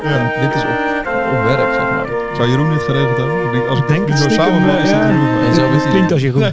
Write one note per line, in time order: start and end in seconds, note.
0.00 0.51 D#4
0.00 1.04 D#4
0.00 1.02 A#4
0.00 1.04 G5
0.53 1.04 D4
1.04 2.06 A3
1.04 2.07 C4
1.04 2.06 C5
1.04 2.04 F5
2.04 4.09 A#3
2.04 4.08 F4
2.04 5.09 A#4
2.04 4.07 D5
4.08 6.10 D#4
4.08 4.59 D#4
4.08 5.09 G5
4.59 5.06 D4
5.06 6.08 C4
5.06 6.10 C5
5.06 6.10 A5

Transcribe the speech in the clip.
Ja. En dit is op, op werk, zeg maar. Zou Jeroen dit geregeld hebben? Ik denk, als ik, Ik denk nu het zo samenvat, is eh, het ja. Jeroen geweest. En zelf het is hij klinkt als je goed.